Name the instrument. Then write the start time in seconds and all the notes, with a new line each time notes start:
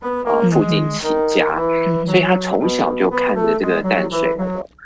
bassoon
0.01 B3
0.24 A#3
0.50 G#3
1.02 D#3
1.54 E3
2.06 F#3
2.59 B2
3.10 B3
3.34 A3
3.62 G#3
3.82 F#3
4.10 E3
4.37 F#3